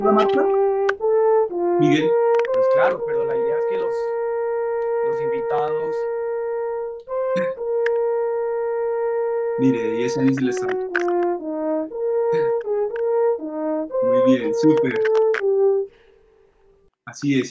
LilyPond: \new Staff \with { instrumentName = "horn" } { \time 4/4 \tempo 4 = 121 g'2 a'4 f'4 | ais'4 c''4 ais'2~ | ais'1~ | ais'2~ ais'16 c''4 ais'8.~ |
ais'1~ | ais'4 fis'4 f'4 dis'4 | ais'4. gis'8 ais'4 dis'4 | c''4 ais'4 a'4 g'4 | }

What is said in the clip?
es la marca? Miguel. Pues claro, pero la idea es que los, los invitados Mire, 10 años le están. Muy bien, súper. Así es.